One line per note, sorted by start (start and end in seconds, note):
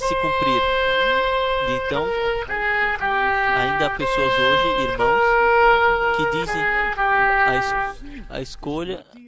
0.00 1.94 C5
1.94 2.44 A#4
2.48 2.98 G#4
2.99 3.99 G4
4.00 4.98 C5
4.98 6.46 A#4
6.46 6.96 G#4
6.96 7.96 G4